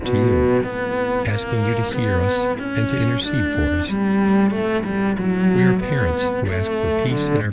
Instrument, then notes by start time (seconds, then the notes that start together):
cello
0.04 B2
0.63 B3
1.28 A#3
1.93 B3
2.58 C#4
3.23 D4
3.88 G3
4.50 A3
4.84 G3
5.18 F#3
5.79 B3
6.48 A3
7.09 D3